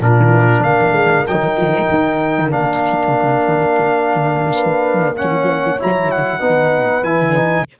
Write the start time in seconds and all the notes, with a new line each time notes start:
0.00 A#2 D4 F4 A#4
0.63 A#3 A#4 F5
0.91 G#3
1.26 F#3 D#4 G5
1.56 F3
1.88 D#3
2.50 A#3 D4 F5
4.53 B4
5.16 C#4 C#5 F#5
5.79 F#3 E4 A#5
6.11 F#5
6.39 B3 D#4 B4
7.02 E3 E4 G#5
7.35 D#4